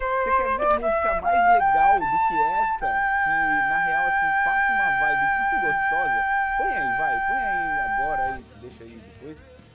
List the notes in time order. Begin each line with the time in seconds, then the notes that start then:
0.00 C5
0.58 D5
0.81 E5
1.23 F5
1.59 G5
1.99 A5
2.80 G5